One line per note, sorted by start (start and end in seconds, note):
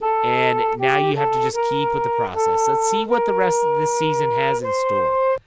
0.00 0.77 A4
0.77 1.14 G4
1.14 1.52 A4
1.52 2.29 A#4
2.33 3.07 A4
3.07 4.61 A#4
4.61 5.38 C5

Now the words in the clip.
and now you have to just keep with the process. Let's see what the rest of the season has in store.